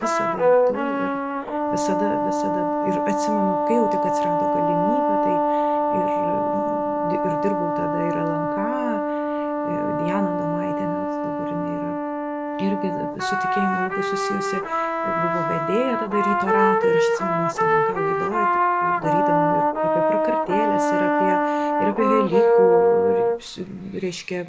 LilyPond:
\new Staff \with { instrumentName = "trombone" } { \time 4/4 \tempo 4 = 82 e'8 b8 cis'4 d'2~ | d'1~ | d'1~ | d'1~ |
d'2 fis'4 g'4 | e'2 f'8 a'8 ais'8 e'8 | a'8 g'8 f'4 d'4 dis'4 | d'2 c'8 ais4. | }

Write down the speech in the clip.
visada jutau ir visada, visada, ir atsimenu, kai jau tik atsirado galimybė, tai ir, ir dirbau tada ir LNK, Diana Domaitinė, dabar jinai yra irgi su tikėjimu labai susijusi, buvo vedėja tada ryto rato ir aš atsimenu, mes Salanka laidoj darydavom ir apie prakartėlės, ir apie, ir apie Velykų, reiškia,